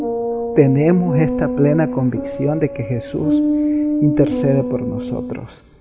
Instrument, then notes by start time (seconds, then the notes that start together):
tuba
0.00 A#3
1.05 B3
2.14 C#4
3.22 D4
4.29 B3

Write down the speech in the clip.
tenemos esta plena convicción de que Jesús intercede por nosotros.